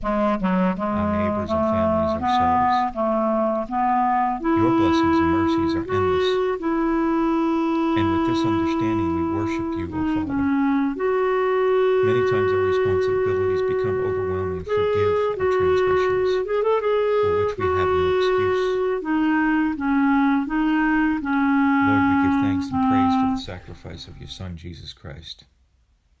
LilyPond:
\new Staff \with { instrumentName = "clarinet" } { \time 4/4 \tempo 4 = 82 gis8 fis8 gis4 a4 b4 | a4 b4 e'2 | fis'4 e'2.~ | e'4. dis'8 cis'4 fis'4~ |
fis'1 | gis'4 fis'4. gis'16 a'16 gis'4 | fis'2 dis'4 cis'4 | dis'4 cis'2 c'4 | }